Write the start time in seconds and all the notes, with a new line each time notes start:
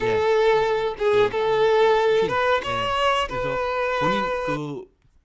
0.00 A4
0.98 G#4
1.31 A4
2.28 B4
2.63 C#5
3.28 B4